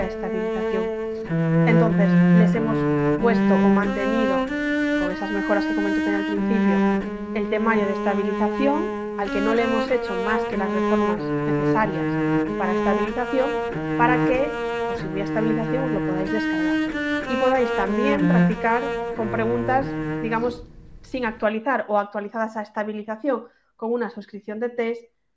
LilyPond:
\new Staff \with { instrumentName = "cello" } { \time 4/4 \tempo 4 = 94 a2 e4 f4 | d4 g4 c'4 d'4 | dis'2 g4 gis4~ | gis2~ gis8 cis'8 c'8 ais8~ |
ais8 gis4 d4 dis4 gis8~ | gis8 ais4 dis4 ais4 dis8~ | dis4. dis'4 d'8 c'8 ais8 | gis8 f8 ais4 ais,4 dis4 | }